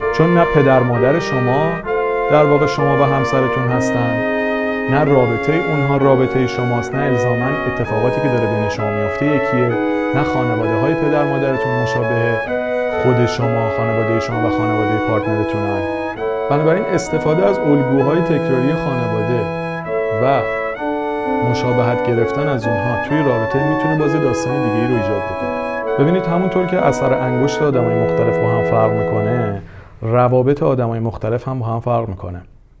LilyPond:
<<
  \new Staff \with { instrumentName = "trumpet" } { \time 4/4 \tempo 4 = 65 d''4 dis''4 f''4 d''4 | dis''4. f''4 fis''4 dis''8~ | dis''8 gis''4 e''4 fis''4 gis''8~ | gis''8 a''8 gis''8 fis''4 e''4 fis''8~ |
fis''8 gis''4 fis''2 gis''8~ | gis''4. e''4 fis''4.~ | fis''8 gis''8 a''4 gis''2 | fis''2 e''2 | }
  \new Staff \with { instrumentName = "horn" } { \time 4/4 ais'2 c''4 ais'4~ | ais'8 gis'2 fis'4.~ | fis'8 b'4 cis''4 b'4.~ | b'8 cis''4 dis''4 cis''4 b'8~ |
b'4. cis''4 b'4.~ | b'4. cis''4 a'4 b'8 | cis''8 d''8 cis''4 b'4 cis''4~ | cis''4 b'8 a'8 gis'2 | }
  \new Staff \with { instrumentName = "trombone" } { \time 4/4 f'4 g'4 f'2 | dis'4. cis'2 b8 | cis'8 dis'4 gis'8 a'8 gis'8 fis'8 e'8~ | e'4. b'8 a'8 gis'4 fis'8~ |
fis'8 e'8 dis'8 e'4 dis'4 e'8~ | e'2~ e'8 d'4. | cis'8 d'8 e'8 fis'8 gis'8 fis'8 e'4~ | e'4 dis'4 b2 | }
  \new Staff \with { instrumentName = "tuba" } { \time 4/4 ais4 g4 a4 ais4 | c'4. cis'4 ais4 b8~ | b8 gis4 cis'4 dis'4 e'8~ | e'8 a4 b4 cis'4 dis'8~ |
dis'8 e'4 a4 b4 e8~ | e4. a4 d'8 c'8 b8 | a8 b8 cis'8 dis'8 e'8 dis'8 cis'8 b8 | a4 b4 e2 | }
>>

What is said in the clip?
چون نه پدر مادر شما در واقع شما و همسرتون هستن نه رابطه اونها رابطه شماست نه الزاما اتفاقاتی که داره بین شما میفته یکیه نه خانواده های پدر مادرتون مشابه خود شما خانواده شما و خانواده پارتنرتونن. بنابراین استفاده از الگوهای تکراری خانواده و مشابهت گرفتن از اونها توی رابطه می‌تونه بازی داستان دیگه ای رو ایجاد بکنه. ببینید همونطور که اثر انگشت آدمای مختلف با هم فرق می‌کنه روابط آدمای مختلف هم با هم فرق می‌کنه.